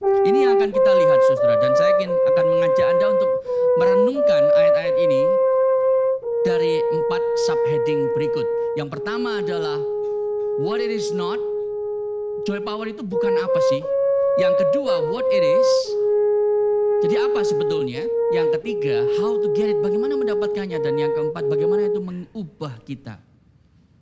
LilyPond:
\new Staff \with { instrumentName = "horn" } { \time 4/4 \tempo 4 = 87 g'4 c''4 d''4 c''4~ | c''4 b'4 d''4 c''4~ | c''4 ais'2.~ | ais'4 gis'2.~ |
gis'2. ais'8 c''8 | cis''4. c''16 ais'16 c''4 gis'4~ | gis'2 ais'4 gis'4~ | gis'2 ais'4 gis'4 | }